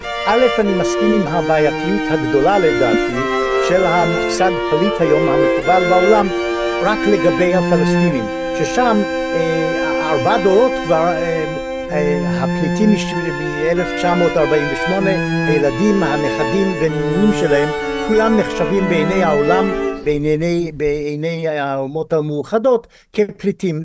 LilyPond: <<
  \new Staff \with { instrumentName = "violin" } { \time 4/4 \tempo 4 = 96 f''4 d''4 g''2 | f''4 e''4 f''4 d''4 | c''4 f''4 g''2 | a''4 g''2.~ |
g''2. a''4~ | a''2 f''4 g''4 | gis''4 a''2 fis''4~ | fis''2 e''2 | }
  \new Staff \with { instrumentName = "violin" } { \time 4/4 d''4 ais'2.~ | ais'4 c''2 ais'8. a'16 | g'4 c''4 d''4 c''4~ | c''1~ |
c''1~ | c''2 b'2~ | b'4 cis''2 a'4~ | a'4 b'2 a'8 g'8 | }
  \new Staff \with { instrumentName = "viola" } { \time 4/4 ais'4 f'4 dis'2 | f'4 g'4 f'2 | e'4 f'2 e'4 | f'4 e'2.~ |
e'2. f'4~ | f'2. e'4~ | e'2. d'4~ | d'2. cis'4 | }
  \new Staff \with { instrumentName = "cello" } { \time 4/4 ais2 dis4 dis'4 | d'4 c'8 ais8 a4 ais4~ | ais4 a4 ais4 c'4 | f4 c'2.~ |
c'2. f4~ | f4 f'4 d'4 e'4 | e4 a2 d4 | d'8 cis'8 b8 a8 g4 a4 | }
>>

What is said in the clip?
א', אני מסכים עם הבעייתיות הגדולה לדעתי של המושג פליט היום המקובל בעולם רק לגבי הפלסטינים, ששם אה, ארבעה דורות כבר אה, הפליטים מ-1948, הילדים, הנכדים ונינים שלהם, כולם נחשבים בעיני העולם, בעיני, בעיני האומות המאוחדות, כפליטים.